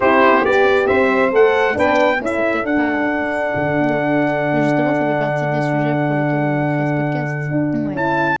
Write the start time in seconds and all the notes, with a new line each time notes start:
0.00 C4 E4 G4 C5
0.42 B3 G4 D5
0.86 C4 C5 E5
1.31 A3 A4 F#5
1.73 B3 D4 B4 G5
2.18 C#4 E4 A4
2.24 E5
2.64 D4 F#5
3.55 D3
7.50 D4
7.92 C#4 E4 A5